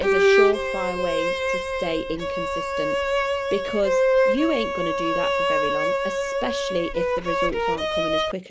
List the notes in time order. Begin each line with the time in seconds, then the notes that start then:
0.01 G4
0.53 C5
2.19 C#5
3.83 C5
4.37 C#5
6.94 B4
7.24 C#5
7.52 A#4
7.77 D#5